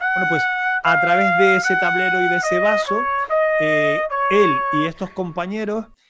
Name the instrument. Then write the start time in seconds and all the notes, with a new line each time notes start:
trumpet
0.00 F#5
0.83 F5
1.63 F#5
2.43 D#5
2.86 C#5
3.29 D#5
4.09 C#5